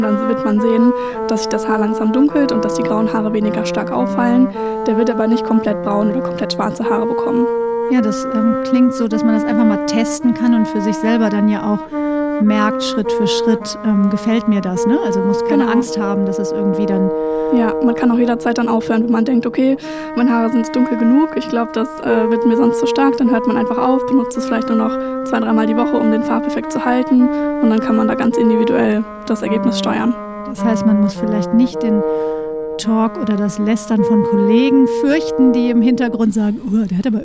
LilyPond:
\new Staff \with { instrumentName = "bassoon" } { \time 4/4 \tempo 4 = 53 c'8 b8 a4 e4 f8 g8 | a4 f4 ais4 c'4 | d'4 dis'4. d'8 c'8 ais8 | gis4 ais4 dis2~ |
dis4. dis'2 ais8~ | ais8 b4 c'4 d'4 dis'8 | d'8 c'8 ais8 gis8 g8 gis8 g8 f8 | dis4 gis4 ais4 dis4 | }